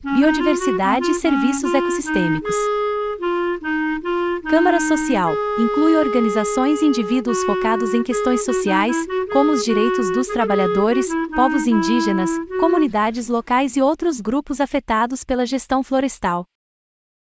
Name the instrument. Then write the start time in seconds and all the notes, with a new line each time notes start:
clarinet
0.03 C#4
0.21 D#4
0.39 F4
0.59 F#4
0.83 C4
0.99 F4
1.22 C#4
1.61 F4
2.03 D#4
2.41 G#4
3.18 F4
3.61 D#4
4.01 F4
4.42 D#4
5.23 G#4
7.24 F#4
8.08 G#4
8.45 F#4
8.64 D#4
8.85 E4
9.06 F#4
9.27 G#4
9.65 F#4
10.26 G#4
10.38 A4
10.46 G#4
10.89 F#4
11.06 E4
11.28 D#4
11.67 E4
12.46 F#4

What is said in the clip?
biodiversidade e serviços ecossistêmicos. Câmara Social inclui organizações e indivíduos focados em questões sociais, como os direitos dos trabalhadores, povos indígenas, comunidades locais e outros grupos afetados pela gestão florestal.